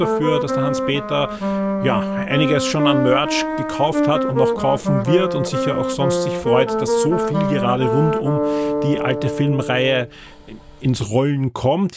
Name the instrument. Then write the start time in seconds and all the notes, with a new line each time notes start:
bassoon
0.00 A3
0.20 B3
0.47 C4
0.92 G#3
1.39 G3
2.28 C4
2.76 D4
3.22 D#4
3.91 D4
4.12 C4
4.34 A#3
4.55 G#3
4.84 G3
5.04 F3
5.50 C4
5.98 F3
6.43 A#3
6.65 A3
6.86 A#3
7.09 A3
7.32 G3
7.78 A3
8.23 D3